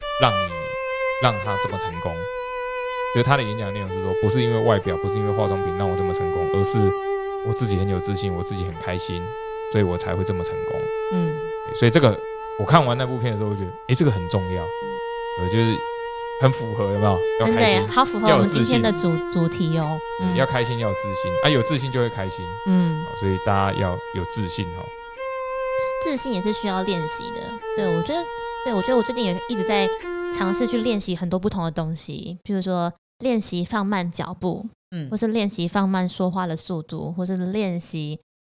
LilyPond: \new Staff \with { instrumentName = "violin" } { \time 4/4 \tempo 4 = 62 d''8 c''4 b'16 a'16 b'2 | a'4 g'2.~ | g'4 a'2.~ | a'2~ a'8 ais'4.~ |
ais'4. a'4 f'4.~ | f'8 ais'4 c''4 ais'4.~ | ais'2 c''4 ais'4~ | ais'8 a'8 ais'4. a'8 f'4 | }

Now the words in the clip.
让你让他这么成功，就是他的演讲内容是说，不是因为外表，不是因为化妆品让我这么成功，而是我自己很有自信，我自己很开心，所以我才会这么成功。嗯，所以这个我看完那部片的时候，我觉得，哎，这个很重要嗯，呃，就是很符合，有没有？要开心，好符合我们今天的主主题哦。对嗯要开心，要有自信啊，有自信就会开心。嗯，所以大家要有自信哈。自信也是需要练习的。对我觉得，对我觉得我最近也一直在尝试去练习很多不同的东西，比如说练习放慢脚步，嗯或是练习放慢说话的速度，或是练习